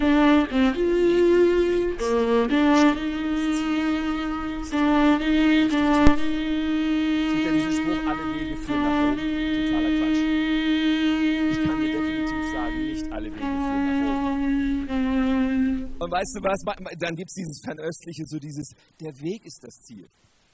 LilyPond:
\new Staff \with { instrumentName = "viola" } { \time 4/4 \tempo 4 = 121 d'4 c'8 f'2~ f'8 | ais4 d'4 dis'2~ | dis'4. d'4 dis'4 d'8~ | d'8 dis'2.~ dis'8~ |
dis'4. d'4 dis'4.~ | dis'1~ | dis'2. cis'4~ | cis'2 c'2 | }